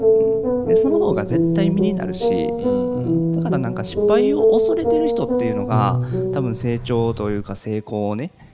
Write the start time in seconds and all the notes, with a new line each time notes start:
0.00 A3
0.43 B3
0.66 A3
0.86 G#3
1.07 F#3
1.31 E3
1.78 F#3
2.20 A#3
2.62 B3
3.05 E3
3.48 F#3
3.95 G#3
4.38 A3
4.84 A#3
5.28 B3
5.70 B2
6.11 F#3